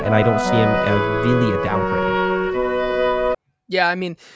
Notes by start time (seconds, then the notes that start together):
0.00 G#3 B3 B4 E5
0.43 F#3 D#5
0.83 E3 G#4 C#5
1.69 F#3 F#4 A#4
2.51 B2 B4 D#5
2.94 B3